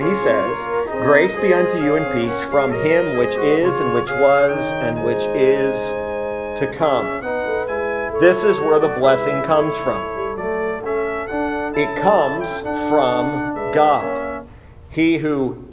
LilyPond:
<<
  \new Staff \with { instrumentName = "trumpet" } { \time 4/4 \tempo 4 = 133 cis''2 dis''2 | f''4 fis''8 f''8 dis''2 | cis''4 f''4 g''4 gis''4~ | gis''2. e''4 |
fis''4 gis''4 cis''4. d''8 | e''4 cis''2 d''4 | e''4 fis''4 a''4. g''8 | fis''2 e''2 | }
  \new Staff \with { instrumentName = "horn" } { \time 4/4 gis'4 ais'4 gis'8 ais'8 c''4 | cis''2. c''4 | gis'4 cis''2 c''4~ | c''2. gis'4 |
b'2 a'2 | b'4 a'2.~ | a'1~ | a'2 b'4 cis''4 | }
  \new Staff \with { instrumentName = "trombone" } { \time 4/4 f'2 dis'4 gis'4~ | gis'4 cis'4 ais'4 gis'8 fis'8 | f'4 gis'4 dis'2~ | dis'2. cis'4 |
dis'4 e'2 fis'4 | e'2. a4 | cis'4 d'4 e'8 d'8 e'4 | d'2. cis'4 | }
  \new Staff \with { instrumentName = "tuba" } { \time 4/4 cis'8 c'8 ais4 c'4 gis4 | cis'8 c'8 ais8 gis8 fis4 gis4 | cis2 dis4 gis4~ | gis2. cis'4 |
b8 a8 gis4 a4 gis8 fis8 | gis4 a4. g8 fis4 | a4 d'4 cis'2 | d'2 gis4 ais4 | }
>>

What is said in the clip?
he says, Grace be unto you and peace from him which is and which was and which is to come. This is where the blessing comes from. It comes from God. He who